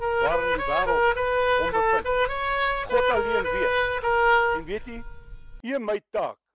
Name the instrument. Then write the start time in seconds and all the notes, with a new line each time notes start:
oboe
0.00 A#4
0.30 B4
0.57 C#5
0.86 A#4
1.15 B4
1.72 A4
2.04 B4
2.28 C#5
2.89 B4
3.14 A#4
3.43 B4
4.02 A#4